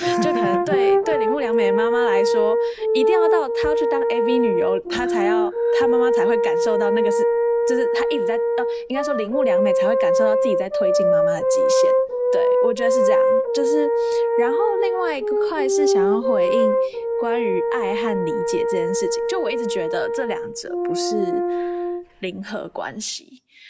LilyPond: \new Staff \with { instrumentName = "horn" } { \time 4/4 \tempo 4 = 87 f'4 g'8 a'8 ais'2 | a'4 ais'2 f'4 | ais'1~ | ais'4 d''8 c''2 d''8~ |
d''8 c''4 b'4 c''4 ais'8~ | ais'2 gis'8 g'4 c''8~ | c''8 ais'2.~ ais'8~ | ais'2 f'2 | }